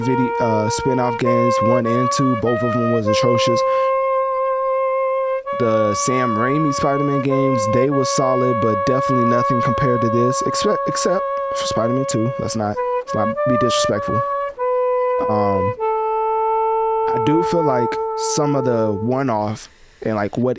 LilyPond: \new Staff \with { instrumentName = "saxophone" } { \time 4/4 \tempo 4 = 99 ais'2 c''4 cis''4 | dis''4 c''2.~ | c''4 cis''2. | c''4 cis''2.~ |
cis''1~ | cis''4 b'8 cis''8 d''4 cis''4 | b'2 a'2~ | a'1 | }